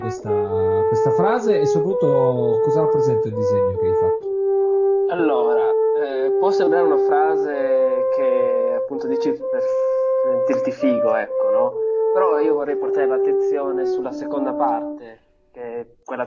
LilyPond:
\new Staff \with { instrumentName = "horn" } { \time 4/4 \tempo 4 = 128 fis'8 gis'8 a'2 gis'4 | b'4 a'2 b'4 | a'4 g'2 a'4~ | a'4 g'2. |
c''2. ais'4 | c''2. d''4 | c''4 a'2 g'4~ | g'4 fis'4 d'2 | }